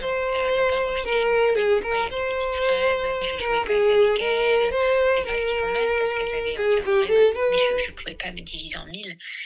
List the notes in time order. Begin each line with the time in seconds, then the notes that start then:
0.00 C5
1.04 A#4
1.55 G#4
1.83 A#4
2.10 C5
3.39 A#4
3.67 G#4
4.20 A#4
4.71 C5
5.24 A#4
6.56 G#4
6.85 G4
7.08 A4
7.34 B4